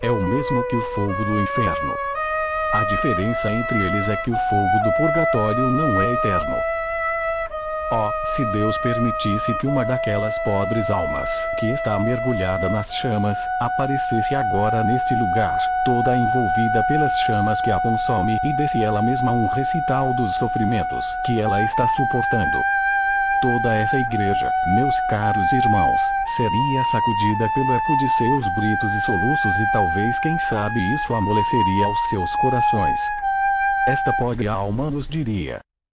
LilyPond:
\new Staff \with { instrumentName = "flute" } { \time 4/4 \tempo 4 = 56 b'4 cis''4 dis''4 e''4 | fis''8 e''8 dis''4 e''4 dis''4~ | dis''4 e''2. | fis''1~ |
fis''1 | g''16 a''16 g''2 fis''4 g''8~ | g''8 ais''4 a''4 g''4.~ | g''8 gis''8 ais''4 gis''4 g''4 | }